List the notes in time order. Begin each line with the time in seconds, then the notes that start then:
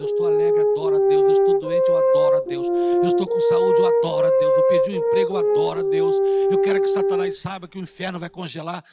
0.00 G#4
0.80 G4
1.62 C5
2.46 F4
3.26 A#4
4.08 C5
4.92 A#4
5.29 G#4
5.73 G4